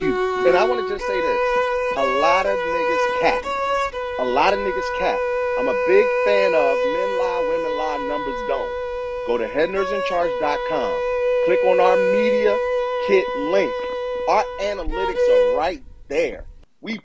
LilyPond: \new Staff \with { instrumentName = "violin" } { \time 4/4 \tempo 4 = 123 fis'2 b'2 | cis''4 b'2 cis''4 | b'1~ | b'1~ |
b'1 | cis''4 b'2.~ | b'1~ | b'2~ b'8 ais'8 b'4 | }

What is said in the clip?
you. And I want to just say this. A lot of niggas cap. A lot of niggas cap. I'm a big fan of men lie, women lie, numbers don't. Go to headnerdsincharge.com. Click on our media kit link. Our analytics are right there. We